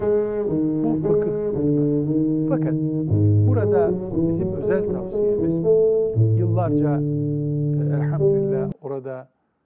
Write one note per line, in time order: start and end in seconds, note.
0.00 0.48 G#3
0.48 0.99 D#3
1.03 1.54 G#3
1.55 2.05 D3
2.05 3.07 D#3
3.09 3.59 G#2
3.59 3.84 G#3
3.86 4.11 F#3
4.13 4.38 E3
4.38 4.61 F#3
4.61 4.86 G#3
4.87 5.12 F#3
5.12 5.37 G#3
5.38 5.63 E3
5.63 6.14 A3
6.14 6.65 A2
6.65 8.18 D3
8.18 8.69 G3